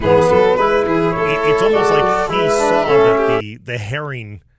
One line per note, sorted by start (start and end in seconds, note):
0.00 0.29 E3
0.00 0.58 B3
0.00 0.29 G#4
0.00 1.11 B4
0.29 0.57 F#3
0.29 0.56 A4
0.56 0.85 G#3
0.56 1.73 E4
0.56 0.85 B4
0.85 1.14 E3
0.85 1.15 G#4
1.11 1.73 A3
1.11 2.29 A4
1.11 1.68 C#5
1.71 2.00 G#3
1.71 2.28 F#4
1.71 2.28 D5
2.00 2.28 F#3
2.28 2.85 G#3
2.28 2.57 E4
2.28 2.85 B4
2.28 3.40 E5
2.58 2.86 D4
2.85 3.40 A3
2.85 3.40 C#4
2.85 3.14 A4
3.16 3.40 G4